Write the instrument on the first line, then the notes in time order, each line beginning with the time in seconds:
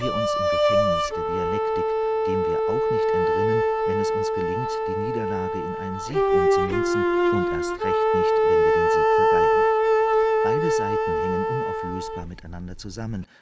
violin
0.00 D5
1.10 A4
6.13 G4
6.71 F4
7.78 A4